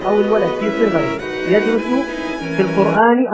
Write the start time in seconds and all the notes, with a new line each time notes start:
0.00 B3 F#4 B4 D#5
0.59 C#4 E4 E5
0.90 A#4
1.18 D#4 F#4 B4 F#5
1.77 E4 G#5
2.07 D#4
2.38 E3 C#4 A#4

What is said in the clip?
أو الولد في صغره يدرس في القرآن